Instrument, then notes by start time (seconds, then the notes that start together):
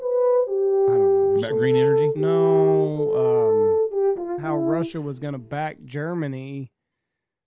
horn
0.00 B4
0.46 G4
1.46 A4
2.15 G4
2.95 A4
3.91 G4
4.16 F4
4.42 E4